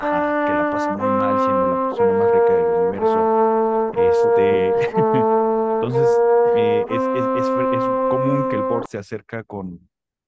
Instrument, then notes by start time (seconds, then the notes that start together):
trombone
0.01 D4
0.98 C4
1.95 A#3
2.99 A3
3.93 A#3
4.91 A3
5.89 A#3
6.87 C4